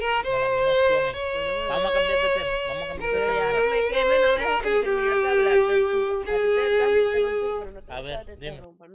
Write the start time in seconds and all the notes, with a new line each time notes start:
0.00 A#4
0.23 C5
1.13 C#5
3.00 A#4
3.92 C5
4.39 A#4
4.64 G#4
4.84 G4
6.26 G#4